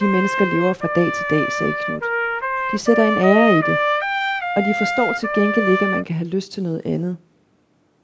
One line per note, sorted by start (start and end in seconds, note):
0.00 0.78 C5
0.80 2.00 D5
2.00 2.41 A#4
2.41 2.81 C5
2.85 3.22 D5
3.22 3.62 D#5
3.62 4.01 D5
4.01 4.41 G5
4.41 5.21 F5
5.22 6.03 D5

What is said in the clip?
De mennesker lever fra dag til dag, sagde Knud. De sætter en ære i det. Og de forstår til gengæld ikke, at man kan have lyst til noget andet.